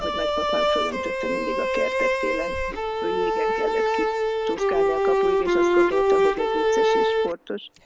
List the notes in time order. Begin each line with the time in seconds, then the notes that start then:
0.00 D5
0.91 C5
2.75 A4
4.57 G4
5.45 F4
5.91 G4
6.37 A4